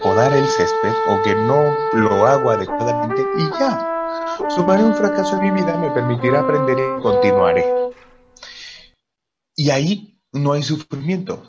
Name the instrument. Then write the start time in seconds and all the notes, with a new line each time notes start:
trombone
0.00 A4
2.69 D4
3.09 G4
3.52 E4
4.41 D4
6.18 C4
7.02 B3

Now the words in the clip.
podar el césped o que no lo hago adecuadamente y ya. Sumaré un fracaso en mi vida, me permitirá aprender y continuaré. Y ahí no hay sufrimiento.